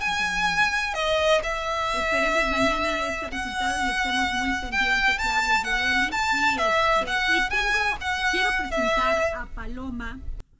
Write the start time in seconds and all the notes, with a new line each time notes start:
0.00 G#5
0.94 D#5
1.43 E5
3.31 F#5
4.71 G5
5.18 A5
5.64 F#5
6.11 A5
6.57 E5
7.06 F#5
7.50 G#5
8.00 F#5
8.70 E5